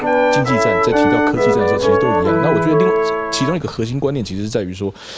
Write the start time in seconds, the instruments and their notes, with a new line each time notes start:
0.00 tuba B3, trombone D4, horn B4, trumpet G5
0.44 tuba C#4, trombone E4, horn A4, trumpet E5
0.90 tuba D4, trombone D4, trumpet F#5
1.34 tuba G#3, trombone B3, horn B4, trumpet E5
1.59 trumpet D5
1.79 tuba A3, trombone C#4, trumpet C#5
2.02 trombone D4, horn A4
2.24 tuba E3, trombone E4, trumpet B4
2.45 horn G#4
2.68 tuba A3, horn A4, trumpet C#5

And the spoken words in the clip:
经济战在提到科技战的时候，其实都一样。那我觉得另外其中一个核心观念，其实是在于说，